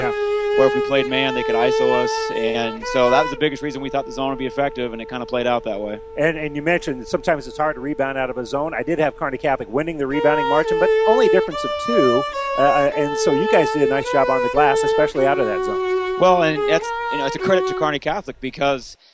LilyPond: \new Staff \with { instrumentName = "violin" } { \time 4/4 \tempo 4 = 107 gis'2 a'2~ | a'4 b'4 a'2~ | a'1~ | a'1~ |
a'2 ais'4 a'4~ | a'8 d''4. cis''4 a'4~ | a'4 b'4 a'4 fis'4~ | fis'4. gis'8 ais'4 fis'4 | }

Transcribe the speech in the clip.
Yeah. Or if we played man, they could ISO us. And so that was the biggest reason we thought the zone would be effective, and it kind of played out that way. And, and you mentioned sometimes it's hard to rebound out of a zone. I did have Kearney Catholic winning the rebounding margin, but only a difference of two. Uh, uh, and so you guys did a nice job on the glass, especially out of that zone. Well, and that's you know it's a credit to Kearney Catholic because